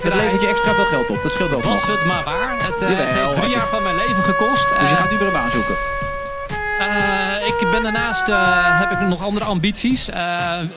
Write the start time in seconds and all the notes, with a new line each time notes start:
0.00 B4
0.24 A#4
1.12 B4
1.58 C#5
2.29 B4
2.47 C#5
2.69 A#4
2.95 D#5
3.36 C#5
6.49 G#4
7.41 A#4
7.85 G#4
8.09 F#4
8.29 F4